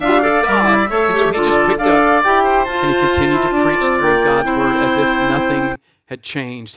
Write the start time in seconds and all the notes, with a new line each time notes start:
0.00 D4 F4 E5 F5
0.22 A4 D5
0.44 G3 A#4 E5
0.63 E4
0.89 A3 A4 C#5
1.12 G4
1.32 D3 F4 A4 D5
1.77 D4 A4 D5 F5
2.23 E4 G4 G5
2.43 C5
2.64 F4 A5
3.32 E4
3.51 D4 D5
3.80 C4
4.01 A#3 G5
4.42 C4 E4 C5